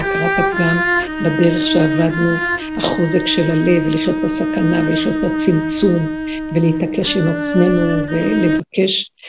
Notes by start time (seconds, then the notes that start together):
0.01 G4
0.52 F4
1.05 D#4
2.10 F4
2.58 D#4
7.05 D4
8.08 D#4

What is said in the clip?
הכרת הפגם בדרך שעבדנו, החוזק של הלב, ולחיות את הסכנה, ולחיות את הצמצום, ולהתעקש עם עצמנו, ולבקש